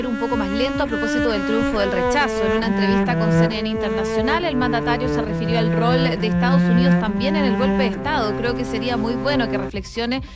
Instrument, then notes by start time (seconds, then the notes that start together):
cello
0.00 C#4
0.89 D4
1.30 C#4
1.75 B3
2.19 A3
2.64 G3
3.06 E3
3.52 A3
4.40 D3
5.27 E3
6.18 F3
7.04 G3
7.95 C3